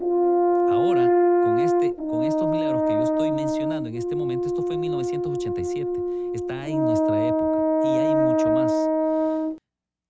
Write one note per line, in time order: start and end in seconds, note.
0.00 1.97 F4
1.98 3.93 D#4
3.93 6.62 F4
6.62 9.57 D#4